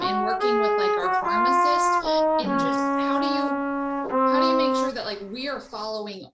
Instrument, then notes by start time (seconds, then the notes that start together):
trombone
0.00 F#4
0.40 G#4
1.02 F#4
1.24 F4
2.04 D#4
2.45 C#4
4.10 C4